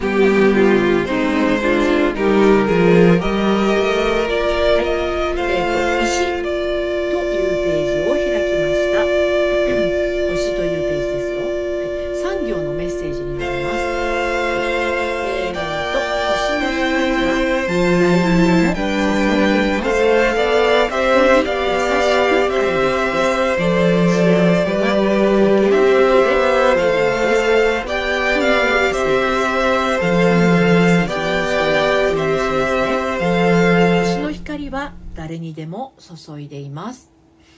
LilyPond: <<
  \new Staff \with { instrumentName = "violin" } { \time 4/4 \tempo 4 = 56 g'4 c''4 ais'4 dis''4 | d''8 dis''8 f''4 d''2~ | d''1~ | d''8 f''2 g''4.~ |
g''8 a''4 g''4 f''4 e''8 | f''4 e''4 d''2 | e''4 f''4 g''8 f''8 e''4 | f''4 g''4 e''4 f''4 | }
  \new Staff \with { instrumentName = "violin" } { \time 4/4 g'8 f'8 dis'8 f'8 g'8 gis'8 ais'4~ | ais'4 c''4 ais'2~ | ais'1~ | ais'8 c''2 d''4 c''8~ |
c''4. b'4 c''8 d''8 c''8 | d''4 c''2 b'4 | c''2 d''4 c''4~ | c''4 d''4 c''2 | }
  \new Staff \with { instrumentName = "viola" } { \time 4/4 b4 c'8 d'8 dis'8 f'8 g'4 | f'1~ | f'1~ | f'2.~ f'8 e'8~ |
e'8 f'8 e'8 d'4 a'4 g'8~ | g'2 a'4 g'4~ | g'4 a'4 g'2 | a'4 g'2 a'4 | }
  \new Staff \with { instrumentName = "cello" } { \time 4/4 g4 gis4 g8 f8 g8 a8 | ais4 a4 ais2~ | ais1~ | ais8 a2 ais4 c'8~ |
c'8 f4 g4 a8 b8 c'8 | b4 c'4 f4 g4 | c'8 b8 a4 b4 c'4 | f4 b4 c'4 f4 | }
>>